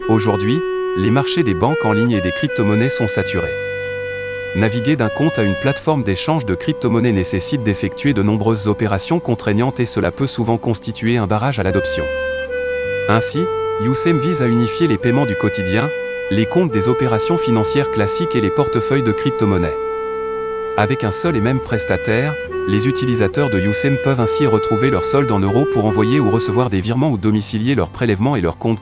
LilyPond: \new Staff \with { instrumentName = "clarinet" } { \time 4/4 \tempo 4 = 72 fis'2 ais'8 cis''8 b'4~ | b'2 cis''4 b'4~ | b'1~ | b'2 c''4 b'4 |
a'2 b'2 | a'1~ | a'2 b'4 fis'4 | b'4 a'4. g'8 fis'4 | }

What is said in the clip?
Aujourd'hui, les marchés des banques en ligne et des crypto-monnaies sont saturés. Naviguer d'un compte à une plateforme d'échange de crypto-monnaies nécessite d'effectuer de nombreuses opérations contraignantes et cela peut souvent constituer un barrage à l'adoption. Ainsi, USIM vise à unifier les paiements du quotidien, les comptes des opérations financières classiques et les portefeuilles de crypto-monnaies. Avec un seul et même prestataire, les utilisateurs de USIM peuvent ainsi retrouver leur solde en euros pour envoyer ou recevoir des virements ou domicilier leurs prélèvements et leurs comptes